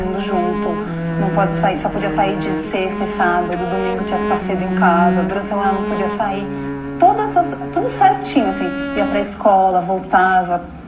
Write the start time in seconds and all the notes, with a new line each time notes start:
0.01 G#3
0.86 E3
1.75 D#3
2.64 G#3
3.54 A#3
3.97 G#3
4.40 F#3
5.31 G#3
6.20 C#3
8.38 C#4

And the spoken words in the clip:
mundo junto. Não pode sair, só podia sair de sexta e sábado, domingo tinha que estar cedo em casa, durante a semana não podia sair. Todas as, tudo certinho, assim. Ia pra escola, voltava,